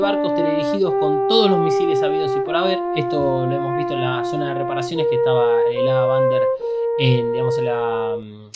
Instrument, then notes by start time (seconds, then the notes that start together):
horn
0.00 D4
0.82 G4
2.46 F4
4.95 A#4
5.75 C5
6.59 A#4